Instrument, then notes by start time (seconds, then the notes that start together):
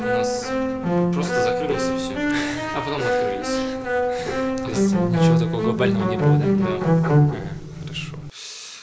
double bass
0.00 B3
0.44 C4
0.83 F3
1.27 B3
1.72 C4
2.14 D4
2.55 D#4
3.00 B3
3.41 C4
3.84 B3
4.29 C4
4.72 G3
4.93 F3
5.15 E3
5.57 A3
5.77 G3
6.00 F#3
6.20 D3
6.41 G3
6.61 F#3
6.84 E3
7.08 D3